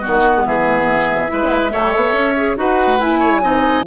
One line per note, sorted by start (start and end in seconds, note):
0.00 1.27 B3
0.00 0.42 F#4
0.06 0.45 D#3
0.06 0.45 F#5
0.45 1.29 E3
0.45 1.32 G#4
0.45 2.56 E5
1.27 1.73 G#3
1.27 1.69 E4
1.27 1.72 B4
1.71 1.94 A3
1.71 2.34 A4
1.71 2.56 C#5
1.96 2.13 B3
2.13 2.55 C#4
2.36 2.56 G#4
2.56 2.99 D#4
2.56 2.98 F#4
2.56 3.19 B4
2.56 3.00 F#5
2.99 3.41 E4
2.99 3.83 G#5
3.19 3.40 C#5
3.41 3.83 C4
3.41 3.83 D#4
3.41 3.83 D#5